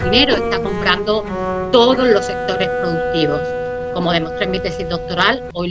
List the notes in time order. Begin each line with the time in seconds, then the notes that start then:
0.00 B3
0.34 A#3
0.64 G#3
1.28 F#3
1.96 B3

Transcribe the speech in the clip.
dinero está comprando todos los sectores productivos. Como demostré en mi tesis doctoral, hoy